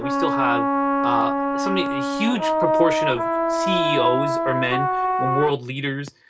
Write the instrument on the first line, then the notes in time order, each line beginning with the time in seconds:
trombone
0.00 C#4
2.38 D#4
3.15 E4
4.70 F#4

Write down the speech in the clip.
We still have uh, some a huge proportion of ceos are men world leaders